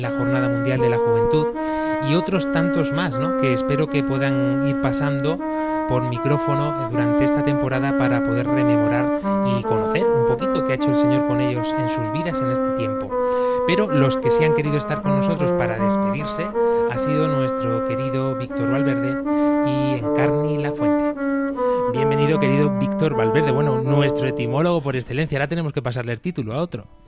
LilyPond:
\new Staff \with { instrumentName = "bassoon" } { \time 4/4 \tempo 4 = 78 cis'4 ais4 dis'4 cis'4 | c'4 cis'2 dis'4 | e'4 d'4 cis'4 d'4 | g8 a8 ais8 c'8 d'4 dis'4 |
c'4 b4 c'8 ais8 gis8 g8 | f8 g8 gis8 ais8 c'2 | cis'4 d'4 d4 d'8 cis'8 | b8 a8 g4 a4 d4 | }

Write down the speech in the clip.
la Jornada Mundial de la Juventud, y otros tantos más, ¿no? que espero que puedan ir pasando por micrófono eh, durante esta temporada para poder rememorar y conocer un poquito qué ha hecho el Señor con ellos en sus vidas en este tiempo. Pero los que sí han querido estar con nosotros para despedirse ha sido nuestro querido Víctor Valverde y Encarni La Fuente. Bienvenido, querido Víctor Valverde. Bueno, nuestro etimólogo por excelencia. Ahora tenemos que pasarle el título a otro.